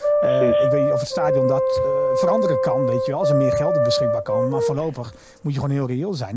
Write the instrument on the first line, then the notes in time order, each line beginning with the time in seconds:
horn
0.00 D5
1.10 C5
3.19 D5
4.26 C5
4.51 A#4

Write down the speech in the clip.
Uh, ik weet niet of het stadion dat uh, veranderen kan, weet je wel. Als er meer gelden beschikbaar komen. Maar voorlopig moet je gewoon heel reëel zijn.